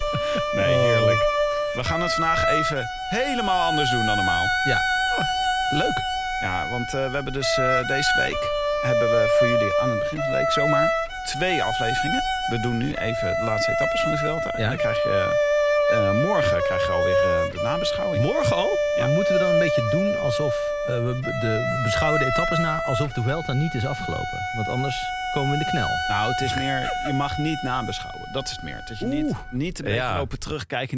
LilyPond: \new Staff \with { instrumentName = "violin" } { \time 4/4 \tempo 4 = 65 d''2 e''4 fis''4~ | fis''1 | e''8 fis''8 d''2 e''4 | fis''2 e''2 |
d''2 cis''4 d''4~ | d''2. e''4~ | e''4 fis''2.~ | fis''1 | }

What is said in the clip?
Nee, Oh. heerlijk. We gaan het vandaag even helemaal anders doen dan normaal. Ja, Leuk. Ja, want eh, we hebben dus eh, deze week... hebben we voor jullie aan het begin van de week zomaar twee afleveringen. We doen nu even de laatste etappes van de Vuelta. Ja. En dan krijg je... eh, morgen krijg je alweer eh, de nabeschouwing. Morgen al? Ja. Maar moeten we dan een beetje doen alsof eh, we de we beschouwen de etappes na alsof de Vuelta niet is afgelopen? Want anders komen we in de knel. Nou, het is meer, je mag niet nabeschouwen. Dat is het meer. Dat je niet, Oeh. niet een beetje Ja. lopen terugkijken.